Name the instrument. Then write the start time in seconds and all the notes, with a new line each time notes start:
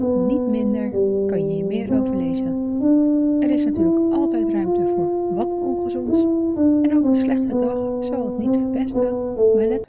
tuba
0.00 B3
0.92 G3
1.88 C4
2.80 D4
3.75 E4
4.65 F4
6.09 E4
6.55 D4
7.02 C4
7.51 B3
8.43 C4
8.93 B3
9.36 A3